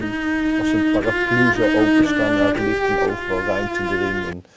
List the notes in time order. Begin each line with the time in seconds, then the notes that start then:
0.00 D#4
1.04 F4
1.55 D#4
2.04 D4
2.58 G4
3.08 F4